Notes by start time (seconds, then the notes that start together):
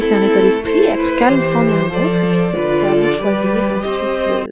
0.00 A3 C4 E4 A4
0.63 E4 A4 C5
0.97 B4
1.26 E3 G4 C5
1.90 F3 A4 D5
2.53 D3 F4 B4
2.88 A4
3.17 G3 G4 B4
3.80 C4 C5 D#5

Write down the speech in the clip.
c'est un état d'esprit. Être calme, c'en est un autre. Et puis, c'est à vous de choisir ensuite de,